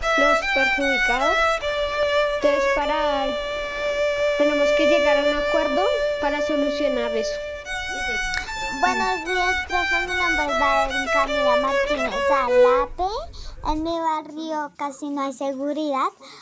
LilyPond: \new Staff \with { instrumentName = "violin" } { \time 4/4 \tempo 4 = 149 e''4 g''4 fis''4 e''4 | d''2 cis''4 d''4~ | d''1~ | d''1~ |
d''2. fis''4~ | fis''4 a''2 fis''4 | g''4 fis''4 e''4 fis''8 e''8 | d''4 cis''8 d''16 e''16 cis''4 b'4 | }